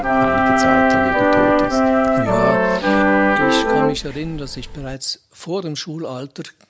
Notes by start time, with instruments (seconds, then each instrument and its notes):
0.00 bassoon C3, clarinet C4, oboe G4, flute E5
0.59 bassoon C4
1.12 bassoon B3, clarinet D4, flute D5
1.68 bassoon C4, clarinet C4, flute E5
2.25 bassoon F#3, clarinet A3, oboe A4, flute D5
2.52 flute C5
2.81 bassoon G3, clarinet D4, oboe G4, flute B4
3.37 bassoon C4, clarinet E4, flute A4
3.62 bassoon A3, clarinet C4, flute B4
3.78 flute C5